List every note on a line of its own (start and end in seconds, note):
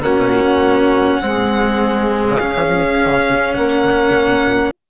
0.00 1.18 A#3
0.00 1.21 C#4
0.00 1.18 F#4
0.00 2.37 F#5
1.20 2.39 G#3
1.20 2.38 C4
1.20 3.55 G#4
2.37 3.56 C#4
2.37 4.71 C#4
2.37 3.54 F5
3.54 4.71 A#3
3.54 4.71 A#4
3.54 4.71 F#5